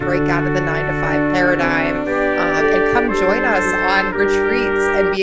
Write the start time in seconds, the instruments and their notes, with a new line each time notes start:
0.00 tuba D3, viola D4, trumpet F#4 A4
1.01 tuba D4
1.57 tuba C4
2.05 tuba B3, trumpet G4 D5
2.58 tuba A3
3.08 tuba G3, trumpet A4 C5
3.62 tuba F#3
4.12 tuba G3, trumpet G4 A#4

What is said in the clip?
break out of the nine to five paradigm, um, and come join us on retreats and be